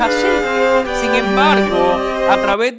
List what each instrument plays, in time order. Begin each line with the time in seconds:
0.00 cello D4, viola G#4, violin B4 F5
0.43 cello C4, violin C5
0.83 cello B3, viola G4, violin D5 G5
1.23 cello G3
1.69 cello C4, violin D#5
2.13 violin C5